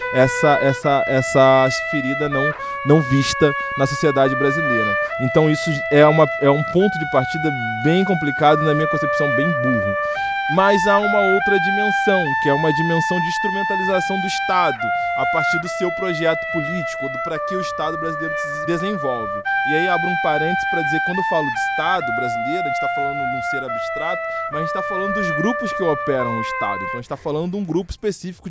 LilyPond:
\new Staff \with { instrumentName = "trumpet" } { \time 4/4 \tempo 4 = 71 b'4 e''4.~ e''16 d''16 cis''4~ | cis''4 d''4 e''2 | fis''2 d''2 | g''8 a''8 f''8 g''4 a''4.~ |
a''8 g''4 f''4 e''4.~ | e''8 d''2~ d''8 g''4~ | g''4 a''8 g''8 f''2 | e''4 d''2 c''4 | }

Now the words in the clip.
essa essa essa ferida não não vista na sociedade brasileira. Então isso é uma é um ponto de partida bem complicado e na minha concepção bem burro. Mas há uma outra dimensão, que é uma dimensão de instrumentalização do Estado, a partir do seu projeto político, do para que o Estado brasileiro se desenvolve. E aí abro um parênteses para dizer, quando eu falo de Estado brasileiro, a gente está falando de um ser abstrato, mas a gente está falando dos grupos que operam o Estado. Então a gente está falando de um grupo específico